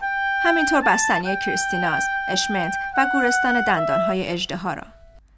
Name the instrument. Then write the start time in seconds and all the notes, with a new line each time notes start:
clarinet
0.00 G5
0.81 A5
1.23 G5
2.93 F#5
3.74 E5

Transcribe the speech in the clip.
همینطور بستنی کریستیناز، اشمنت و گورستان دندانهای اجده را.